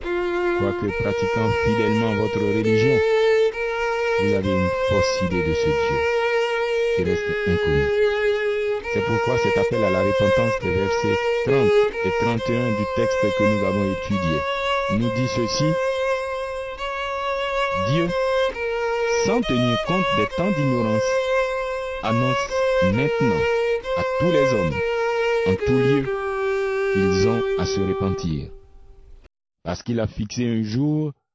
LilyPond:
\new Staff \with { instrumentName = "violin" } { \time 4/4 \tempo 4 = 68 f'4 ais'2 a'4 | ais'4 c''4 ais'2 | gis'2 ais'4 c''4 | ais'4 gis'8 ais'8 c''2 |
cis''4 c''2 cis''4~ | cis''8 c''8 ais'4 dis''8 cis''8 c''4~ | c''4 cis''8 c''8 ais'4 c''4 | ais'4 gis'8 g'2~ g'8 | }